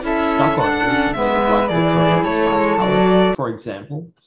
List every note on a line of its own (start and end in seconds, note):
0.00 0.58 C#4
0.00 0.56 E4
0.00 1.16 A4
0.00 0.59 E5
0.59 0.83 D4
0.59 1.15 D4
0.59 1.13 F#5
0.83 1.11 C#4
1.13 1.69 G#3
1.13 1.68 B3
1.13 1.70 B4
1.13 1.67 E5
1.67 2.24 E3
1.67 2.80 E4
1.67 2.24 G#4
1.67 2.23 D5
2.23 2.50 A3
2.23 3.35 A4
2.23 2.79 C#5
2.50 2.77 G#3
2.77 3.33 F#3
2.77 3.35 F#4
2.77 3.35 D5